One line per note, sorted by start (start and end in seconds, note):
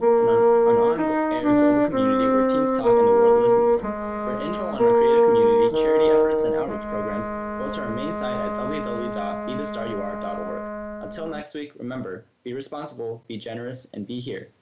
0.00 0.95 A#3
0.96 1.42 D#4
1.42 1.90 D4
1.91 2.82 C4
2.82 3.77 A#3
3.82 4.77 G#3
4.77 5.71 A#3
5.71 6.66 D#3
6.67 11.42 G#3